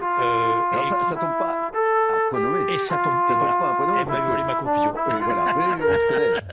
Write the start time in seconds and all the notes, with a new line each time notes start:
0.00 F4
1.15 E4
1.74 A4
2.33 G4
2.90 F4
4.08 E4
4.64 D4
4.95 E4
5.20 F4
5.80 A#4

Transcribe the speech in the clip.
Euh, Alors ça, ça tombe pas à point nommé. Et ça tombe, ça tombe pas à point nommé. Et m'a volé ma conclusion. Oui, voilà. Mais on se connaît.